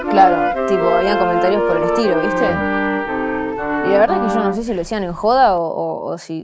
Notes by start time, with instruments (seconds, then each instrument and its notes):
0.00 bassoon D4, clarinet F4, flute F5
0.06 oboe A4
0.31 oboe B4
0.52 bassoon C4, clarinet G4, oboe C5, flute E5
0.77 bassoon A#3
1.03 bassoon A3, clarinet F4, flute F5
1.52 bassoon A#3, oboe A#4, flute D5
1.80 oboe A4
2.01 bassoon D#3, clarinet D#4, oboe G4, flute C5
2.31 bassoon F3
2.53 bassoon G3, clarinet D4, flute A#4
3.04 bassoon C3, clarinet D#4, flute A4
3.56 bassoon D3, clarinet D4, oboe F#4
3.80 clarinet C4
4.05 bassoon G3, clarinet A#3, oboe D4, flute G4